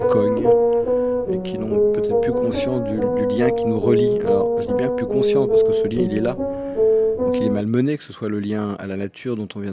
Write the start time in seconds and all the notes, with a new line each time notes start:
0.00 B3
0.44 A#3
0.85 B3
1.26 F#3
1.70 G#3
2.10 A#3
2.31 B3
2.53 C#4
2.98 B3
3.39 A#3
3.80 G#3
4.25 A#3
4.67 B3
5.08 G#3
5.48 A3
5.96 F#3
6.37 C#4
6.75 A3
7.18 B3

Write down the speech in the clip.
cognent et qui n'ont peut-être plus conscience du, du, lien qui nous relie. Alors, je dis bien plus conscience parce que ce lien, il est là. Donc, il est malmené, que ce soit le lien à la nature dont on vient